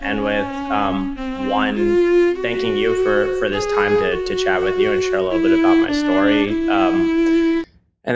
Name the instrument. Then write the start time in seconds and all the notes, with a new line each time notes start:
viola
0.01 C#4
1.16 C4
1.76 F4
2.35 F#4
3.53 G#4
4.11 F#4
5.31 E4
5.87 D4
6.49 E4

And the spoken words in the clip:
end with um, one thanking you for for this time to to chat with you and share a little bit about my story. Um, and